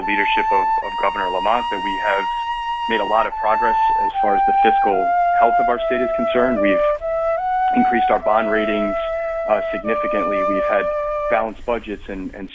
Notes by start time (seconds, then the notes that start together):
0.00 A5
0.81 A#5
3.30 A5
4.12 G5
4.91 F5
5.73 E5
6.55 D5
7.00 E5
7.36 F#5
8.21 E5
9.83 D5